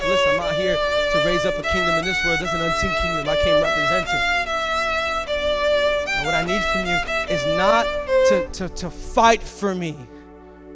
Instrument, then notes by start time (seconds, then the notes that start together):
violin
0.00 C#5
0.41 D5
1.63 E5
2.02 F#5
2.44 E5
3.25 D5
3.64 E5
4.05 F5
4.46 E5
5.27 D5
6.06 G5
6.24 F5
6.47 E5
6.85 F5
7.06 E5
7.27 D5
8.06 C5